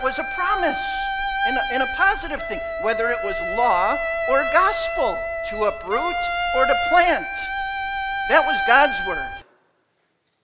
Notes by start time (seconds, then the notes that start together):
0.00 G5
2.38 E5
5.90 F5
7.06 G5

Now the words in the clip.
was a promise and a, and a positive thing, whether it was law or gospel to uproot or to plant. That was God's word.